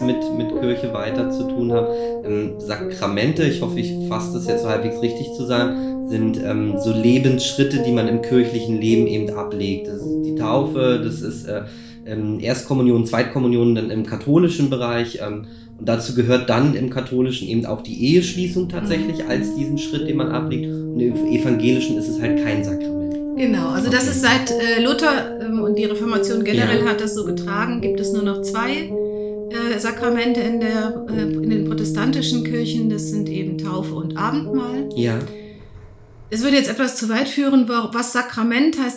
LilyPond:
\new Staff \with { instrumentName = "tuba" } { \time 4/4 \tempo 4 = 54 dis'8 cis'8 c'8 ais8 gis8 fis8 f4 | ais4 c'4 cis'4 ais4 | gis4 dis4 ais2~ | ais1~ |
ais4 dis'4 dis4 dis'4 | d'4 c'4 ais4 gis8 g8 | gis8 f8 g4 gis4 ais4 | dis2. gis4 | }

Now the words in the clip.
mit, mit Kirche weiter zu tun haben. Ähm, Sakramente, ich hoffe, ich fasse das jetzt so halbwegs richtig zu sagen, sind ähm, so Lebensschritte, die man im kirchlichen Leben eben ablegt. Das ist die Taufe, das ist äh, ähm, Erstkommunion, Zweitkommunion dann im katholischen Bereich. Ähm, Und dazu gehört dann im Katholischen eben auch die Eheschließung tatsächlich Mhm. als diesen Schritt, den man ablegt. Und im Evangelischen ist es halt kein Sakrament. Genau, also das Okay. ist seit äh, Luther ähm, und die Reformation generell Ja. hat das so getragen, gibt es nur noch zwei äh, Sakramente in, der, äh, in den protestantischen Kirchen. Das sind eben Taufe und Abendmahl. Ja, Das würde jetzt etwas zu weit führen, was Sakrament heißt.